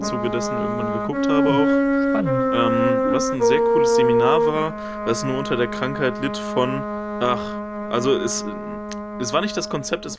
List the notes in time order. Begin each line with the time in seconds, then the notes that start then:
0.00 G#3
1.10 C#4
2.24 C4
3.39 A#3
4.53 G#3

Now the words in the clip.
Zuge dessen irgendwann geguckt habe Oh, auch. Spannend. Ähm, Was ein sehr cooles Seminar war, was nur unter der Krankheit litt von, ach, also es, es war nicht das Konzept, es